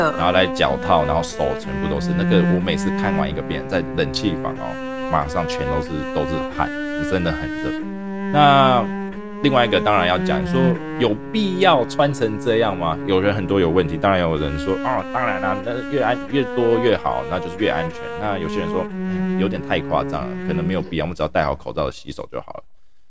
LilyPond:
\new Staff \with { instrumentName = "cello" } { \time 4/4 \tempo 4 = 92 c'4 b4 a8 g8 f4 | g4 c2 c'4 | b4 c'4 d'4 dis'4 | g2 gis4. fis8 |
f8 dis8 cis2.~ | cis2 cis'4 c'4 | cis'4 b4 ais4 b8 ais8 | gis4 fis4 cis4 fis4 | }